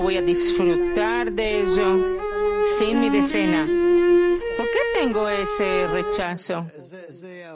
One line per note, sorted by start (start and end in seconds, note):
0.00 1.45 F4
1.50 2.18 F#4
2.18 2.91 G#4
2.91 3.28 C#4
3.29 3.66 D#4
3.66 4.39 F4
4.41 5.12 A#4
5.12 6.22 G#4